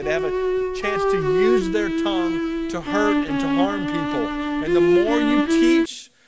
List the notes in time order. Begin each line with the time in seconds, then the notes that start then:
0.02 F#4
0.82 G4
1.22 F#4
1.60 E4
2.85 D4
3.27 C#4
3.68 D4
4.66 F4
5.06 D4
5.46 E4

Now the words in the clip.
They have a chance to use their tongue to hurt and to harm people. And the more you teach,